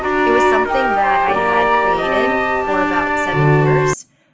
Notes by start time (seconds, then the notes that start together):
0.00 D4 F#4 D5 A#5
0.63 D#4 A#4 G5
0.70 G4
1.02 C5
1.29 A#3 D5 A#5
1.97 C4 D#5 A5
2.66 D4 D5
3.30 D3 F#4
3.66 C5